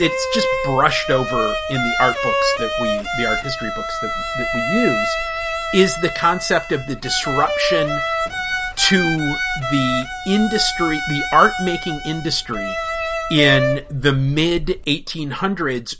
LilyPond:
\new Staff \with { instrumentName = "violin" } { \time 4/4 \tempo 4 = 139 c''2 dis''2 | f''4 cis''4 dis''4 f''4 | e''1~ | e''1~ |
e''16 fis''8 e''8 d''4 e''4 fis''8.~ | fis''16 g''4 fis''4 e''4 fis''8.~ | fis''1~ | fis''4 e''2 d''4 | }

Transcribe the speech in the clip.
it's just brushed over in the art books that we the art history books that that we use is the concept of the disruption to the industry, the art making industry in the mid 1800s